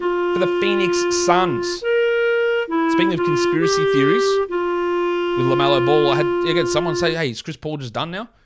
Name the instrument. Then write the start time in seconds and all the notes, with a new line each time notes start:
clarinet
0.00 F4
1.81 A#4
2.68 E4
3.14 F4
3.58 G4
4.48 F4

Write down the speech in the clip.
For the Phoenix Suns, speaking of conspiracy theories with LaMelo Ball, I had, again, someone say, hey, is Chris Paul just done now?